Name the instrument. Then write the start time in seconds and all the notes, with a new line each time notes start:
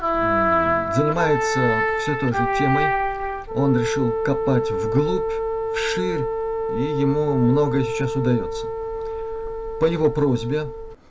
oboe
0.00 E4
1.16 A4
2.32 G4
3.47 A4